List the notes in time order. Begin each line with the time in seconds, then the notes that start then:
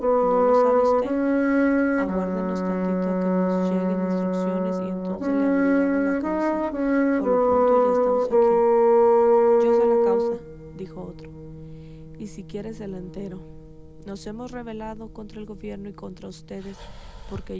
0.00 B3
1.03 C#4
2.07 F#3
5.19 C#4
6.22 D#4
6.72 C#4
7.22 B3
8.30 A#3
10.35 D#3